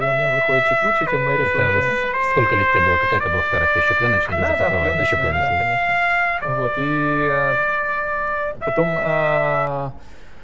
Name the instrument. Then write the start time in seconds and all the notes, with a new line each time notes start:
trumpet
0.00 E5
1.06 B4
2.13 C5
3.19 D5
4.31 E5
5.32 F5
6.40 D5
8.61 E5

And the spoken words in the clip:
у меня выходит чуть лучше, чем мои рисунки. Это сколько лет тебе было? Какая это была фотография? Еще пленочная или да, уже цифровая? Да, Еще пленочная, да, конечно. Вот, и а, потом а,